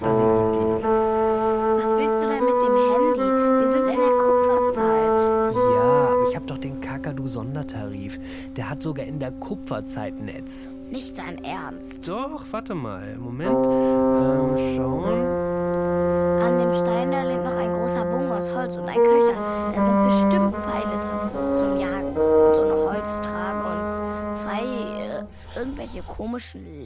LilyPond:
\new Staff \with { instrumentName = "bassoon" } { \time 4/4 \tempo 4 = 76 a,4 a2 b4 | c'4 b4 a4 b4 | c'1~ | c'1~ |
c'4 c2 f4~ | f1 | ais8 gis8 g4 gis4 cis4 | dis4 gis2. | }